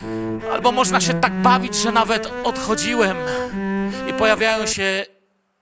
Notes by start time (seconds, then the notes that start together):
0.01 A2
0.41 A3
0.64 G#3
0.83 F#3
1.02 E3
1.25 F#3
1.65 G#3
2.07 A3
2.28 B3
2.48 C4
2.70 D4
3.08 B3
3.51 G3
3.92 C4
4.39 A3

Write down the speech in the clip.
Albo można się tak bawić, że nawet odchodziłem. I pojawiają się